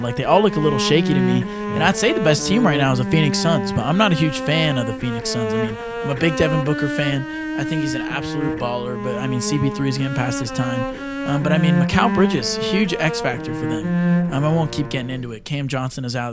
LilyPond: \new Staff \with { instrumentName = "cello" } { \time 4/4 \tempo 4 = 126 b8 a8 gis4 fis4 gis4 | a4 d4 g2 | c'2~ c'8 ais8 a4 | ais4 c'4 d'4 dis'4~ |
dis'4 dis4 gis2~ | gis4 cis'4 c'4 cis'4 | f4 g4 a4 ais4 | dis4 f4 ais,2 | }